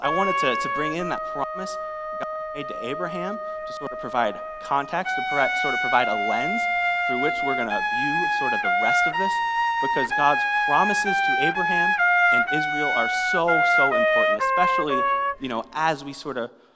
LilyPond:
\new Staff \with { instrumentName = "trumpet" } { \time 4/4 \tempo 4 = 125 cis''2 dis''2~ | dis''1~ | dis''2~ dis''8 fis''4.~ | fis''8 f''2.~ f''8 |
gis''2 f''4 ais''4~ | ais''4 gis''2 g''4 | gis''4 f''4 fis''2 | f''4 dis''4 c''4 cis''4 | }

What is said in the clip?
I wanted to, to bring in that promise God made to Abraham to sort of provide context, to provide, sort of provide a lens through which we're going to view sort of the rest of this, because God's promises to Abraham and Israel are so, so important, especially, you know, as we sort of